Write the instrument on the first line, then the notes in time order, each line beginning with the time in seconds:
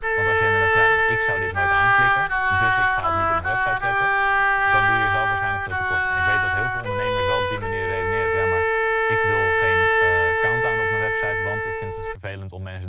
oboe
0.02 A4
1.54 G4
2.29 F#4
3.02 E4
3.43 F#4
3.80 G4
5.69 F#4
6.84 B4
7.61 A4